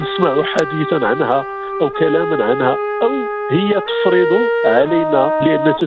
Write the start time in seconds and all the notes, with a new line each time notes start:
0.00 G4
1.94 G#4
3.86 A#4
4.83 D#4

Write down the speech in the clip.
نسمع حديثا عنها أو كلاما عنها. أو هي تفرض علينا لأن